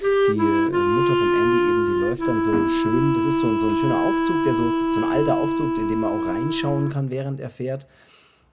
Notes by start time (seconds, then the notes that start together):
0.00 G4
0.35 E4
0.70 F4
2.17 E4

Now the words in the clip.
die äh, Mutter vom Andy eben, die läuft dann so schön. Das ist so ein, so ein schöner Aufzug, der so, so ein alter Aufzug, in dem man auch reinschauen kann, während er fährt.